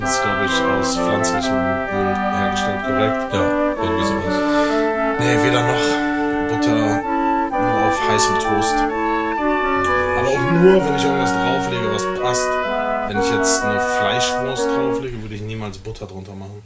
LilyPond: <<
  \new Staff \with { instrumentName = "flute" } { \time 4/4 \tempo 4 = 128 e''4 c''4 d''8 e''16 f''16 e''4 | d''2 e''4 d''4 | cis''4 d''4 e''4 fis''4~ | fis''2~ fis''8 g''8 a''4 |
g''4 a''4 g''4 a''4~ | a''4 gis''2 fis''4~ | fis''4 cis''4 dis''4 e''4 | fis''8 e''8 dis''2 cis''4 | }
  \new Staff \with { instrumentName = "oboe" } { \time 4/4 g'2 a'4 g'4~ | g'1 | a'1~ | a'1 |
d''2. cis''4 | d''2 cis''8 b'8 ais'4~ | ais'2 b'2 | fis'1 | }
  \new Staff \with { instrumentName = "clarinet" } { \time 4/4 c'1 | b2 c'4 d'4 | e'4 d'4. cis'8 d'4~ | d'2. e'4 |
d'8 e'8 fis'4 e'8 d'8 e'4 | fis'2 f'4 cis'4~ | cis'4 fis'2 b4 | cis'4 b2 cis'4 | }
  \new Staff \with { instrumentName = "bassoon" } { \time 4/4 c4 e4 f4 c4 | g2 c'4 b4 | a8 g8 fis8 d8 a4 d4~ | d2 d'4 cis'4 |
b4 a2. | d'8 cis'8 b4 cis'4 fis4~ | fis2 b4 gis4 | ais4 b2 ais4 | }
>>